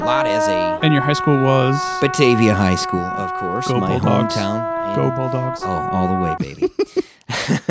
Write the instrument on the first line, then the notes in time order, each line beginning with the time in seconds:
trombone
0.00 D#4
0.80 F#4
4.02 E4
5.61 F#4